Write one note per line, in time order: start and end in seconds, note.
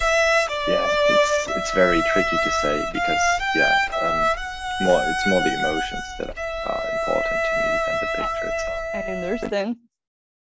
0.00 0.47 E5
0.48 1.46 D5
1.47 2.93 E5
2.94 3.39 F5
3.39 3.88 G5
3.92 4.37 E5
4.37 6.32 F#5
6.36 9.52 E5